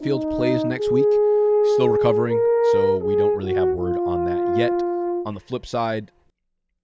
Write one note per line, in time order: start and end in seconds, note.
0.00 0.75 D#4
0.75 2.26 G#4
2.26 3.00 A#4
3.00 3.38 G#4
3.42 3.77 F#4
3.77 5.29 F4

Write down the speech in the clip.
Fields plays next week. He's still recovering, so we don't really have word on that yet. On the flip side,